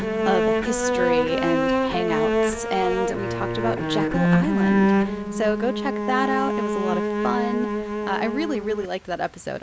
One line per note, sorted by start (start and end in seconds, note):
0.00 0.63 A3
0.64 1.27 B3
1.27 1.91 C4
1.92 2.52 A3
2.52 3.14 A#3
3.14 3.77 A#2
3.79 4.11 D#3
4.13 4.44 F3
4.45 5.06 G3
5.06 8.84 G#3